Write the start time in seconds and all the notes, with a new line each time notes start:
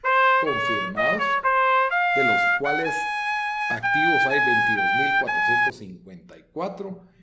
0.03 C5
0.45 C#5
0.96 D#5
1.18 C#5
1.43 C5
1.90 F5
2.64 F#5
2.84 G#5
3.82 G5
4.29 G#5
4.76 G5
5.26 G#5